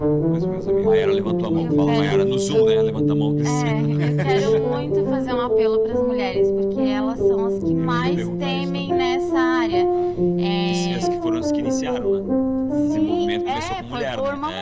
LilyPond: \new Staff \with { instrumentName = "tuba" } { \time 4/4 \tempo 4 = 142 d8 e8 fis8 g8 a8 g8 f8 e8 | d4 g4 a4 d4~ | d2 g8 a8 b8 g8 | c'8 b8 a4 b4 g4 |
c'4 g4 e4 f4~ | f4 f'4 e'4 f'4 | f2 f'8 e'8 d'8 c'8 | b8 g8 c'4 d'8 dis'8 f'4 | }